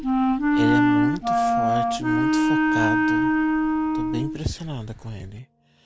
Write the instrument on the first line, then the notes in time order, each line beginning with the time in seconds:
clarinet
0.00 C4
0.38 D4
1.21 A#3
1.99 D#4